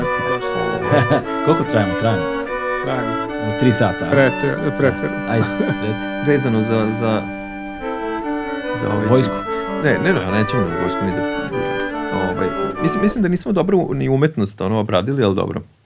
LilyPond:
<<
  \new Staff \with { instrumentName = "oboe" } { \time 4/4 \tempo 4 = 146 d''4 fis''4 d''4 e''4 | fis''2 d''4 e''4 | fis''2 a''4 g''4~ | g''1~ |
g''1 | fis''2 e''2 | fis''4 d''4 e''4 fis''4 | g''4 fis''4 e''4 d''4 | }
  \new Staff \with { instrumentName = "saxophone" } { \time 4/4 b'4 cis''4 b'4 a'4~ | a'8 b'8 cis''4 b'4 a'4~ | a'2. b'4~ | b'1~ |
b'2. a'4~ | a'4 b'2 a'4 | ais'4 b'4 a'2 | g'4 a'4. g'8 fis'4 | }
  \new Staff \with { instrumentName = "cello" } { \time 4/4 fis'2. e'4 | d'4 cis'4 fis'4 e'4 | d'1~ | d'1~ |
d'2. e'4 | d'2. cis'4~ | cis'4 d'8 g'8 fis'8 e'8 d'8 cis'8 | d'2 cis'4 a4 | }
  \new Staff \with { instrumentName = "bassoon" } { \time 4/4 b4 ais4 b4 cis'4 | d'4 ais4 b4 cis'4 | d'2 fis4 g4~ | g1~ |
g2. c'8 a8 | d'8 cis'8 b8 a8 g4 a8 g8 | fis4 b4 cis'4 d'4 | b4 a8 g8 a8 g,8 d4 | }
>>